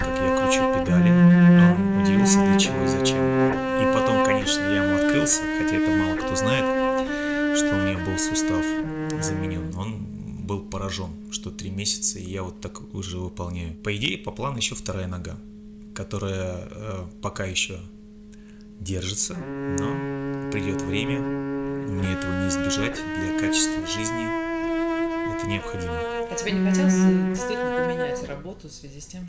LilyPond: \new Staff \with { instrumentName = "cello" } { \time 4/4 \tempo 4 = 68 c'4 f4 g4 c4 | c'4 d'4 dis'4 c'4 | d'4 dis'4 dis4 gis4~ | gis1~ |
gis1~ | gis2 cis2~ | cis4 cis'4 dis'4 e'4~ | e'4 ais4 fis4 b4 | }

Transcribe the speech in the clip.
как я кручу педали, он удивился, для чего и зачем. И потом, конечно, я ему открылся, хотя это мало кто знает, что у меня был сустав заменен. Он был поражен, что три месяца, и я вот так уже выполняю. По идее, по плану еще вторая нога, которая э, пока еще держится, но придет время, мне этого не избежать, для качества жизни это необходимо. А тебе не хотелось э, действительно поменять работу в связи с тем,